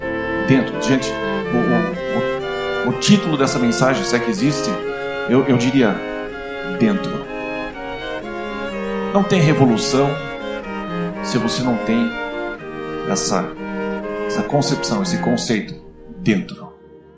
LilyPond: <<
  \new Staff \with { instrumentName = "oboe" } { \time 4/4 \tempo 4 = 124 a'4. b'8 c''4 d''4 | e''4 f''4 dis''4 f''4 | cis''4 dis''4 f''4 fis''4~ | fis''4 f''4 dis''4 gis''4 |
fis''4 f''4 dis''2 | f''2 dis''4 cis''4 | f''2 dis''2 | ais'4 c''4 ais'4 gis'4 | }
  \new Staff \with { instrumentName = "violin" } { \time 4/4 e'2 a'4. b'8 | c''4 d''4 c''2 | ais'4 gis'2 ais'4 | gis'1 |
ais'8 c''8 cis''2 c''4 | cis''4. c''8 ais'8 gis'8 ais'8 g'8 | c''4 ais'8 f'8 g'2 | ais'4 gis'4 f'2 | }
  \new Staff \with { instrumentName = "horn" } { \time 4/4 c'4. d'8 e'4 f'4 | g'2. f'4~ | f'4 dis'4 cis'2 | dis'4 cis'2 dis'4 |
cis'8 dis'8 f'8 cis'8 ais'4 gis'4~ | gis'4 cis'4 dis'2~ | dis'4 d'4 ais2 | dis'2 cis'4 c'4 | }
  \new Staff \with { instrumentName = "cello" } { \time 4/4 a,4 a4. g8 f4 | c'4 b4 c'8 ais8 a4 | ais4 c'4 cis'4 ais4 | c'4 cis'2 c'4 |
ais4 gis4 g4 gis4 | cis'8 c'8 ais8 gis8 g8 f8 g8 dis8 | gis4 ais4 dis2 | g4 gis4 ais4 f4 | }
>>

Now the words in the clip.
Dentro. Gente, o, o, o, título dessa mensagem, se é que existe, eu, eu diria dentro. Não tem revolução se você não tem essa, essa concepção, esse conceito dentro.